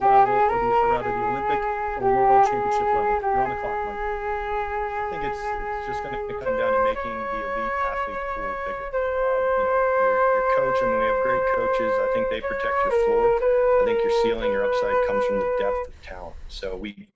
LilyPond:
\new Staff \with { instrumentName = "flute" } { \time 4/4 \tempo 4 = 121 g'8 gis'8 ais'4 gis'2 | g'4 gis'4. g'8 gis'4~ | gis'1~ | gis'4 c''4 cis''2~ |
cis''2 c''2~ | c''1~ | c''4 cis''4 ais'4 b'4 | ais'4 b'2. | }